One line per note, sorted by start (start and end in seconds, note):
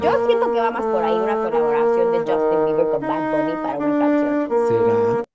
0.00 0.72 A#3
0.77 1.50 A3
1.50 2.24 A#3
2.24 2.99 D#3
3.00 3.75 D#4
3.79 4.49 D4
4.49 5.24 A#3